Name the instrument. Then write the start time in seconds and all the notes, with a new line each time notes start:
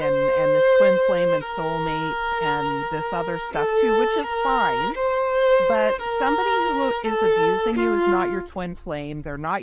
violin
0.00 C5
1.40 A#4
3.55 A4
4.23 A#4
4.95 C5
5.98 A#4
7.03 A4
7.76 F4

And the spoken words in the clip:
and and this twin flame and soulmate and this other stuff too, which is fine. But somebody who is abusing you is not your twin flame. They're not